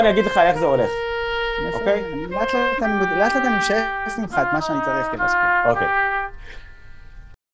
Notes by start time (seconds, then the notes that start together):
0.00 C5
0.55 A#4
2.30 C5
2.82 G4
4.31 F4
4.59 D#4
5.17 F4
5.74 G4